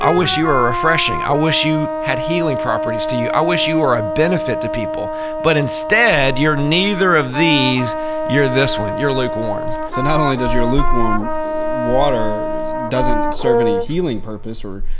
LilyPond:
\new Staff \with { instrumentName = "trombone" } { \time 4/4 \tempo 4 = 139 gis'8 fis'8 f'2 dis'4~ | dis'1~ | dis'1~ | dis'1~ |
dis'4 d'4 dis'2~ | dis'2. f'4 | dis'4 f'4 dis'2~ | dis'2 d'4 ais4 | }